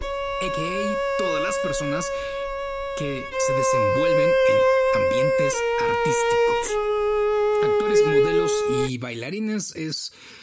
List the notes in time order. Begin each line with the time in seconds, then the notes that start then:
0.01 C#5
3.31 C5
5.53 A#4
6.67 G#4